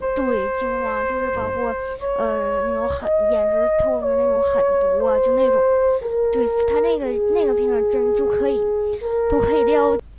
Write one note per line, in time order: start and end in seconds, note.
0.00 2.00 C5
2.00 3.00 C#5
3.02 4.02 D#5
4.02 5.00 C#5
5.00 6.00 C5
6.01 7.01 A#4
7.01 9.00 G#4
9.00 10.00 A#4